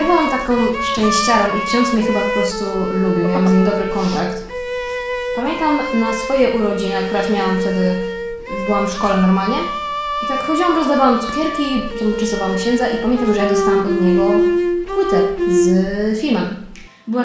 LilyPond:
\new Staff \with { instrumentName = "viola" } { \time 4/4 \tempo 4 = 121 cis''4 b'8 cis''8 d''4 cis''4 | b'4 a'2.~ | a'4 b'2 c''4~ | c''4 ais'2.~ |
ais'4 c''4 d''2~ | d''1 | ais'2~ ais'8 gis'8 g'4 | f'2 g'4 f'4 | }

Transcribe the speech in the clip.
byłam taką szczęściarą i ksiądz mnie chyba po prostu lubił, miałam z nim dobry kontakt. Pamiętam na swoje urodziny, akurat miałam wtedy, byłam w szkole normalnie i tak chodziłam, rozdawałam cukierki, tam uczesowałam księdza i pamiętam, że ja dostałam od niego płytę z filmem. Była